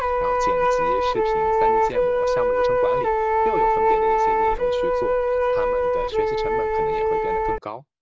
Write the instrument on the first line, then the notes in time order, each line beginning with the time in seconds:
flute
0.00 B4
1.14 A4
1.93 B4
3.03 A4
4.58 B4
6.12 A4